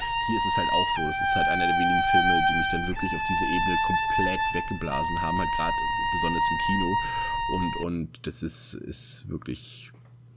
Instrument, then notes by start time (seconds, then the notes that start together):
violin
0.00 A#5
0.96 G5
2.95 A5
4.90 A#5